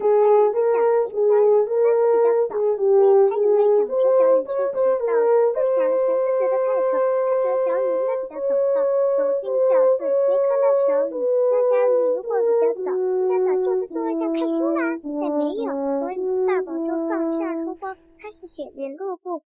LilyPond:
\new Staff \with { instrumentName = "horn" } { \time 4/4 \tempo 4 = 108 gis'4 ais'4 gis'4 ais'4~ | ais'8 gis'8 g'4 gis'4 c''4 | cis''8 c''8 ais'4 c''2~ | c''2. cis''4~ |
cis''4 c''4 cis''2 | b'2 ais'4 fis'4~ | fis'4 e'2 d'4 | cis'4 fis'4 e'2 | }